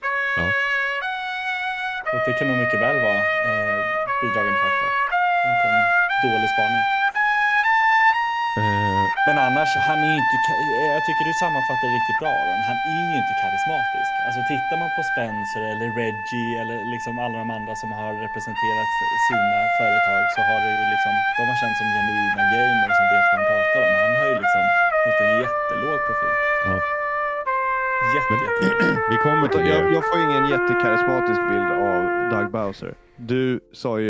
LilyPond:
\new Staff \with { instrumentName = "trumpet" } { \time 4/4 \tempo 4 = 59 cis''4 fis''4 dis''2 | cis''4 f''4 g''4 gis''8 a''8 | ais''4 g''4 a''2 | g''2. a''4~ |
a''2~ a''16 ais''8. f''4 | g''4 gis''4 g''8 f''8 dis''4 | f''8 dis''8 d''2 c''4 | ais'8 a'8 g'8 a'8 f'2 | }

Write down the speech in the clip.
Ja. Så det kan nog mycket väl vara eh, bidragande faktor. Det är inte en dålig spaning. Eh, Men annars, han är ju inte, ka- jag tycker du sammanfattar det riktigt bra Aron. Han är ju inte karismatisk. Alltså tittar man på Spencer eller Reggie eller liksom alla de andra som har representerat sina företag så har det ju liksom, de har känts som genuina gamers som vet vad de pratar om. Han har ju liksom hållit en jättelåg profil. ja. Jätte, Men- jättelåg. Vi kommer till det. jag, jag får ingen jättekarismatisk bild av Doug Bowser. Du sa ju...